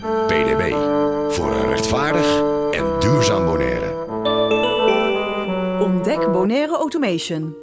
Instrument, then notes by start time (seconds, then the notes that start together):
bassoon
0.02 A3
0.69 D3
1.38 A2
2.07 D3
2.76 E3
4.06 A2
4.77 A3
5.13 G#3
5.46 F#3
6.13 E3